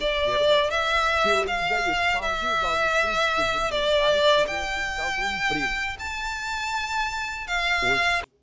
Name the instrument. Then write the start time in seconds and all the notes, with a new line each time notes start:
violin
0.00 D5
0.70 E5
1.47 F5
2.21 E5
3.71 D5
4.47 G5
5.99 A5
7.47 F5